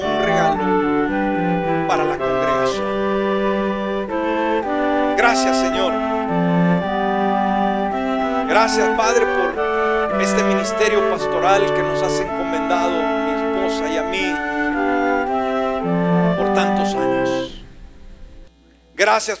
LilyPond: <<
  \new Staff \with { instrumentName = "clarinet" } { \time 4/4 \tempo 4 = 110 d''4 a'4 b'2 | e''4 d''2~ d''8 c''8~ | c''8 d''4 e''2 d''8~ | d''2~ d''8 e''4 fis''8~ |
fis''8 g''4 fis''4 e''4.~ | e''8 d''2 e''4.~ | e''2 fis''4 f''4 | e''4 d''2 c''4 | }
  \new Staff \with { instrumentName = "flute" } { \time 4/4 fis'8 g'8 a'8 fis'8 g'2 | c''4 b'2~ b'8 a'8~ | a'8 g'2 a'4.~ | a'8 g'2. a'8~ |
a'8 b'8 cis''8 d''2 cis''8~ | cis''8 a'2.~ a'8~ | a'2. g'4~ | g'4 a'4 g'2 | }
  \new Staff \with { instrumentName = "clarinet" } { \time 4/4 a4 d'2 e'8 f'8 | g'2.~ g'8 e'8~ | e'8 d'4 c'2~ c'8~ | c'8 b2 c'4.~ |
c'8 g'4 a'4 b'4 a'8 | g'8 fis'2 cis'4.~ | cis'2 d'2 | c'4. b16 a16 b4 e'4 | }
  \new Staff \with { instrumentName = "cello" } { \time 4/4 d8 e8 fis8 d8 g8 f8 e8 d8 | c4 g2~ g8 a8~ | a8 b4 c'4 a4 f8~ | f8 g2 c'8 b8 a8~ |
a8 b4 a4 g4 a8~ | a8 d2 a4.~ | a2 d'4 b4 | c'4 f4 g4 c4 | }
>>